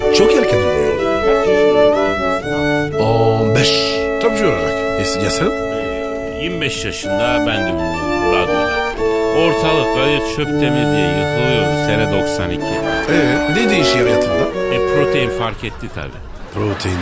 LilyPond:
<<
  \new Staff \with { instrumentName = "violin" } { \time 4/4 \tempo 4 = 124 d''2 e''4 d''4 | e''4 fis''4 e''2~ | e''1~ | e''2~ e''8 fis''4 g''8 |
a''4. g''4 a''4.~ | a''4. fis''2~ fis''8~ | fis''2 a''8 g''8 fis''4~ | fis''8 e''8 d''4 cis''2 | }
  \new Staff \with { instrumentName = "viola" } { \time 4/4 a'4 b'4. a'4. | b'8 a'2.~ a'8~ | a'1~ | a'1~ |
a'8 d''2 cis''4.~ | cis''4. a'2~ a'8~ | a'1 | fis'4. gis'8 ais'2 | }
  \new Staff \with { instrumentName = "horn" } { \time 4/4 fis'2 e'8 cis'8 d'4~ | d'8 cis'8 d'4 cis'2~ | cis'1~ | cis'2~ cis'8 d'4 e'8~ |
e'8 f'4 d'8 ais'8 e'4.~ | e'4. d'2~ d'8~ | d'2 e'4 d'4 | cis'4 d'8 e'8 fis'2 | }
  \new Staff \with { instrumentName = "tuba" } { \time 4/4 d'8 cis'8 b8 a8 g8 a8 fis4 | g8 fis8 d4 a2~ | a1~ | a2~ a8 d'4 cis'8~ |
cis'8 d'8 a8 ais4 a4.~ | a4. d2~ d8~ | d4 d'4 cis'4 d'4 | ais4 b4 fis2 | }
>>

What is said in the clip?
çok erken ünlü oldum. Kaç yaşında ünlü oldun Pascal? 15. Topçu olarak. Ya, ya sen? Ee, 25 yaşında ben de ünlü oldum radyoda. Ortalık Kadir Çöptemir diye yıkılıyordu sene 92. Ee, ne değişiyor hayatında? E protein fark etti tabi. Protein